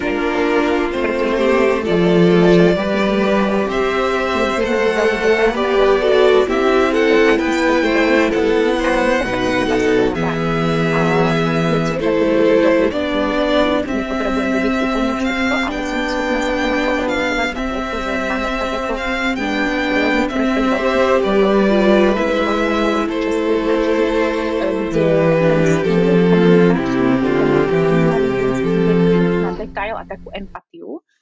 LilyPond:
<<
  \new Staff \with { instrumentName = "violin" } { \time 4/4 \tempo 4 = 65 ais'4 c''4 d''2 | e''4 fis''4 d''4 e''8 fis''8 | g''4 fis''2 e''4~ | e''4 c''4 d''4 e''4~ |
e''8 f''8 g''4. f''8 e''4~ | e''8 f''8 g''4 e''4 d''4 | e''4 c''2 b'4 | a'4 g'2 a'4 | }
  \new Staff \with { instrumentName = "violin" } { \time 4/4 f'4. g'8 a'4 b'4 | c''2 b'8 a'8 g'8 a'8 | b'8 c''8 a'8 c''8 b'8 a'8 gis'4~ | gis'4 a'4 g'2~ |
g'1~ | g'2~ g'8 c''8 b'4~ | b'4 a'2 g'4~ | g'8 f'8 e'8 f'8 g'4. f'8 | }
  \new Staff \with { instrumentName = "viola" } { \time 4/4 d'4 c'4 f'4 g'4~ | g'4 a'4 g'8 fis'8 e'4~ | e'2 dis'4 b4~ | b4 e'4 d'4 c'4~ |
c'4 d'2 c'4~ | c'4 d'4 c'8 g'4 f'8 | e'2.~ e'8 d'8 | c'1 | }
  \new Staff \with { instrumentName = "cello" } { \time 4/4 ais4 a4 f4 g4 | c'4 a4 b4 c'4 | b8 a8 b4 b,4 e4~ | e4 a4 b4 c'4~ |
c'4 b2 c'4~ | c'4 b4 c'4 g4 | gis4 a2 e4 | f4 c8 d8 e8 c8 f4 | }
>>